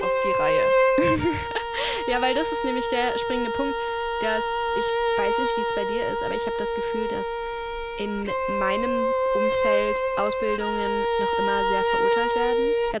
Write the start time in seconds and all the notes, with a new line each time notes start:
0.00 C5
1.18 A#4
8.26 C5
10.58 A#4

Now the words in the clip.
auf die Reihe. ja, weil das ist nämlich der springende Punkt, dass ich weiß nicht, wie es bei dir ist, aber ich habe das Gefühl, dass in meinem Umfeld Ausbildungen noch immer sehr verurteilt werden. Ja,